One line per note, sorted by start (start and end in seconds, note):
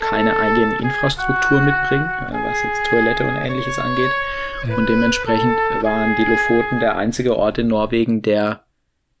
0.00 0.82 A4
0.82 1.12 G#4
1.17 2.32 F#4
2.32 3.48 G#4
3.48 4.65 C#5
4.69 5.26 B4
5.26 5.84 A4
5.84 7.02 G#4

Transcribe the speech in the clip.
keine eigene Infrastruktur mitbringen, äh, was jetzt Toilette und ähnliches angeht. Ja. Und dementsprechend waren die Lofoten der einzige Ort in Norwegen, der